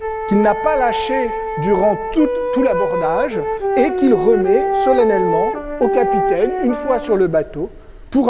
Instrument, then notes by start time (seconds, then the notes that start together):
flute
0.00 A4
2.17 B4
3.31 A4
3.60 G4
3.87 F#4
4.43 G4
4.99 A4
5.54 D4
5.80 G4
6.38 F#4
6.67 D4